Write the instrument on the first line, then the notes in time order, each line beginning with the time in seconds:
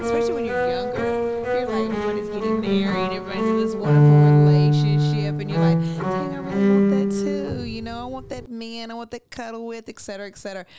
double bass
0.00 A#3
0.47 B3
0.97 A#3
1.44 B3
1.66 A3
1.92 G#3
2.40 A3
2.64 G3
2.90 F#3
3.37 A3
3.85 D3
5.52 E3
6.02 F#3
6.50 G3